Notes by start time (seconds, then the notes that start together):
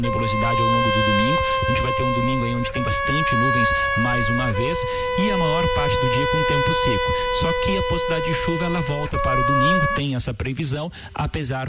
0.02 C5
2.73 C#5
4.53 B4
9.12 C#5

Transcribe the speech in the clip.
nebulosidade ao longo do domingo. A gente vai ter um domingo aí onde tem bastante nuvens mais uma vez e a maior parte do dia com tempo seco. Só que a possibilidade de chuva ela volta para o domingo, tem essa previsão, apesar,